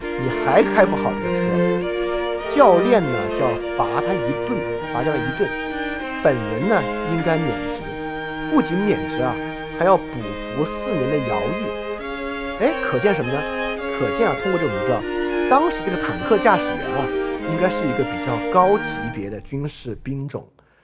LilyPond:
<<
  \new Staff \with { instrumentName = "violin" } { \time 4/4 \tempo 4 = 100 ais'2 c''4 d''4 | dis''4 f''8 dis''8 d''2 | g''2. f''4~ | f''4 g''2.~ |
g''4 dis''2. | f''4 g''4 gis''4 f''4~ | f''4 ais''8 gis''8 g''2~ | g''4 f''2 g''4 | }
  \new Staff \with { instrumentName = "violin" } { \time 4/4 f'4 g'8 ais'4 a'8 ais'4~ | ais'4 c''4 ais'2~ | ais'2 c''2 | ais'1~ |
ais'4 c''2. | cis''2 dis''4 cis''4 | c''4 ais'2 d''4 | g'4 c''4 ais'2 | }
  \new Staff \with { instrumentName = "viola" } { \time 4/4 d'2 f'2 | g'4 f'2. | dis'1 | d'4 dis'2.~ |
dis'2 gis'2~ | gis'4 ais'4 gis'2~ | gis'8 g'8 f'4 dis'4 d'4 | dis'2 d'4 ais4 | }
  \new Staff \with { instrumentName = "cello" } { \time 4/4 ais8 a8 g4 f4 ais4 | a8 g8 a4 ais4 ais,4 | dis4 dis'8 d'8 c'8 ais8 gis4 | ais4 dis2.~ |
dis4 gis2. | cis'4 c'8 ais8 c'4 cis'4 | f'8 dis'8 d'4 dis'8 d'8 c'8 b8 | c'8 ais8 gis4 ais4 dis4 | }
>>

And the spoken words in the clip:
你还开不好这个车，教练呢就要罚他一顿，罚教练一顿，本人呢应该免职，不仅免职啊，还要补服四年的徭役。哎，可见什么呢？可见啊，通过这我们就知道，当时这个坦克驾驶员啊，应该是一个比较高级别的军事兵种。